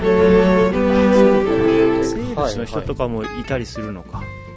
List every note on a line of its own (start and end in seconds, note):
0.00 0.72 F#3
0.00 0.72 A3
0.00 0.71 A4
0.00 0.72 C#5
0.71 1.44 G3
0.71 1.43 B3
0.71 2.14 G4
0.71 1.44 B4
1.44 2.15 C3
1.44 2.18 E4
1.44 2.16 A4